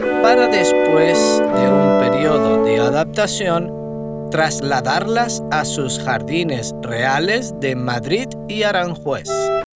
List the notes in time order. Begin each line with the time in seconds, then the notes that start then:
0.00 B3 D4 F#4 B4
1.12 A3
1.49 G3 B4 E5
2.22 A3 C#4 A4
2.60 D5
2.95 D3 A3 F#4
9.25 G4 E5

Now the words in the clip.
para después de un periodo de adaptación trasladarlas a sus jardines reales de Madrid y Aranjuez.